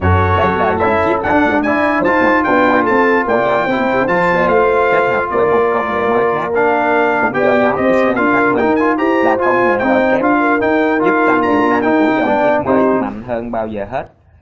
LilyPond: <<
  \new Staff \with { instrumentName = "trumpet" } { \time 4/4 \tempo 4 = 147 cis''2 e''4 fis''4 | gis''4 a''4 g''4 a''4 | g''2 a''4 f''4~ | f''4 d''2. |
f''2 g''4 dis''4 | f''4 g''8 gis''8 ais''4 gis''4 | g''4 f''4 g''4 f''4 | ais''4 g''2 c''4 | }
  \new Staff \with { instrumentName = "horn" } { \time 4/4 a'1 | d''4 c''4 b'4 a'4 | d''4 c''2.~ | c''4 ais'2.~ |
ais'2 d''4 c''4 | ais'2 c''2~ | c''4. ais'2~ ais'8~ | ais'2 d''4 g'4 | }
  \new Staff \with { instrumentName = "trombone" } { \time 4/4 fis'2 e'4 d'4 | e'4 f'2.~ | f'4 e'4 f'2~ | f'1 |
d'2 g'2 | f'4 dis'8 f'8 g'4 f'4 | dis'4 f'4 dis'4 f'4~ | f'4 dis'4 d'4 dis'4 | }
  \new Staff \with { instrumentName = "tuba" } { \time 4/4 fis,4 fis4 cis'4 d'4~ | d'4 dis'4 d'4 c'4 | ais4 c'4 f4 a4~ | a4 ais2.~ |
ais2 b4 c'4 | d'4 dis'4 e'4 f'4 | c'4 d'4 dis'2 | d'4 dis'4 b4 c'4 | }
>>